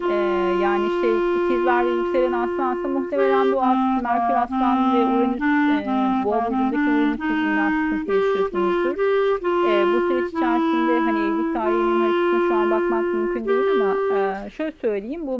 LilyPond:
\new Staff \with { instrumentName = "clarinet" } { \time 4/4 \tempo 4 = 134 f'1~ | f'2. g'4 | c'4 ais4 c'2 | d'4 c'4 ais8 c'8 d'4 |
dis'2 g'4 f'4 | g'4 f'2 e'4~ | e'2 f'2~ | f'2 g'2 | }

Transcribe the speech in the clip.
Ee, yani şey ikizler ve yükselen aslansa muhtemelen bu as, Merkür aslan ve Uranüs e, boğa burcundaki Uranüs yüzünden sıkıntı yaşıyorsunuzdur. E, bu süreç içerisinde hani evlilik tarihinin haritasına şu an bakmak mümkün değil ama e, şöyle söyleyeyim. Bu